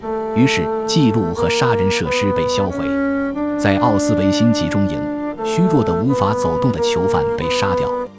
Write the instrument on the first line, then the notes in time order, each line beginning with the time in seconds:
bassoon
0.02 A3
1.35 A#3
2.03 B3
2.68 C#4
3.34 D4
5.36 A3
6.07 B3
6.77 A#3
7.39 B3